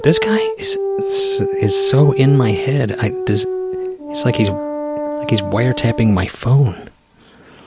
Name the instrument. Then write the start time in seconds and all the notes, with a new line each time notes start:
horn
0.00 A4
0.57 G4
2.86 F#4
3.98 D4